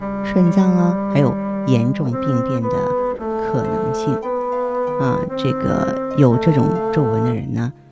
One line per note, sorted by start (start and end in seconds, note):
0.00 2.10 G3
2.11 2.61 C4
2.61 3.13 B3
3.19 4.21 A3
4.21 5.26 B3
5.28 6.29 C4
6.29 7.34 A3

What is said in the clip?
肾脏啊，还有严重病变的可能性。啊，这个有这种皱纹的人呢，